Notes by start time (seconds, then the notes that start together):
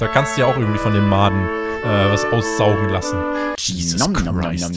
0.00 A3 A4 C#5 E5
0.59 G#3 E4 B4 D5
1.17 A3 A4 C#5
1.79 D3 F#4 D5
2.38 A3 E4 C#5
2.98 B3 D4 D5
3.33 G#4